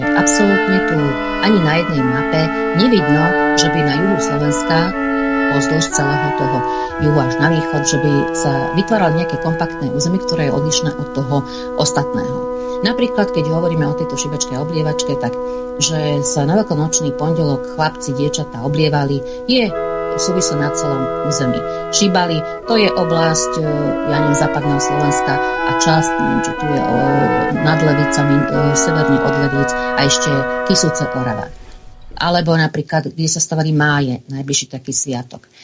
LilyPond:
<<
  \new Staff \with { instrumentName = "flute" } { \time 4/4 \tempo 4 = 61 f''4 e''2 fis''4 | e''2 a''4 gis''4~ | gis''2 fis''2~ | fis''1~ |
fis''1 | e''2. dis''4 | e''4 fis''4 gis''4 fis''4 | e''2 dis''2 | }
  \new Staff \with { instrumentName = "oboe" } { \time 4/4 a'4 b'4 a'2~ | a'8 b'8 a'4 fis'8 b'4.~ | b'1~ | b'1~ |
b'1~ | b'1~ | b'8 ais'8 b'2~ b'8 a'8 | gis'4 fis'2. | }
  \new Staff \with { instrumentName = "clarinet" } { \time 4/4 d'2 cis'4 d'4 | cis'8 d'8 cis'4 fis'4 e'4~ | e'2 dis'2~ | dis'1~ |
dis'1 | gis'2. fis'4 | e'4 fis'4 e'4 dis'4 | e'4 cis'4 b2 | }
  \new Staff \with { instrumentName = "bassoon" } { \time 4/4 d'8 a8 gis4 a4 d4 | a8 b8 cis'4 dis'4 e'4 | e2 b2~ | b1~ |
b1 | e2. b4 | cis'4 dis'4 e'4 b4 | cis'4 ais4 b2 | }
>>